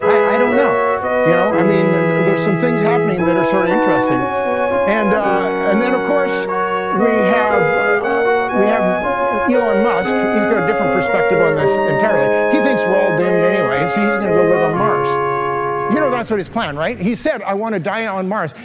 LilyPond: <<
  \new Staff \with { instrumentName = "trumpet" } { \time 4/4 \tempo 4 = 118 e''2 dis''4 e''4~ | e''2~ e''16 gis''4 a''8. | gis''2~ gis''16 fis''4.~ fis''16~ | fis''8. cis''4 dis''4 f''4 fis''16~ |
fis''8. gis''2 fis''4~ fis''16~ | fis''8. f''2 ais''4 gis''16~ | gis''2 dis''4 f''4 | dis''4 cis''2. | }
  \new Staff \with { instrumentName = "horn" } { \time 4/4 b'4 cis''4 b'2~ | b'4 gis'4~ gis'16 b'4.~ b'16~ | b'16 cis''4. b'8 ais'4.~ ais'16~ | ais'4.~ ais'16 b'2 ais'16~ |
ais'8. dis''4 cis''2 dis''16~ | dis''8. cis''2. c''16~ | c''2. cis''4 | c''4 gis'2. | }
  \new Staff \with { instrumentName = "trombone" } { \time 4/4 gis'4 fis'2 gis'4~ | gis'2~ gis'16 e'4 fis'8.~ | fis'4~ fis'16 f'4 cis'4.~ cis'16~ | cis'8. fis'2 gis'4 cis'16~ |
cis'16 fis'4. f'4 ais'4 gis'16~ | gis'4.~ gis'16 ais'4 dis'4~ dis'16~ | dis'2 gis'2~ | gis'8 fis'8 f'2. | }
  \new Staff \with { instrumentName = "tuba" } { \time 4/4 gis4 ais4 b4 e4~ | e2~ e16 e'4 dis'8.~ | dis'16 cis'8 b8 cis'4 fis4.~ fis16~ | fis4.~ fis16 b4 ais8 gis8 ais16~ |
ais8. b4 cis'2 c'16~ | c'8. cis'8 c'8 ais8 gis8 g4 gis16~ | gis2. cis'4 | gis4 cis2. | }
>>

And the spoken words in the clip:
I, I don't know. You know, I mean, there's some things happening that are sort of interesting. And, uh, and then, of course, we have, uh, we have Elon Musk. He's got a different perspective on this entirely. He thinks we're all doomed anyway, so he's going to go live on Mars. You know, that's what his plan, right? He said, I want to die on Mars.